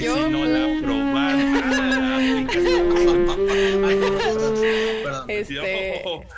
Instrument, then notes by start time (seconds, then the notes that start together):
viola
0.00 D#4
0.83 C#4
1.62 C4
2.53 F3
3.36 G3
4.21 A3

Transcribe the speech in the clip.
yo. Si no la probaron, ah, la aplicación. ah, perdón, perdón, perdón. Este,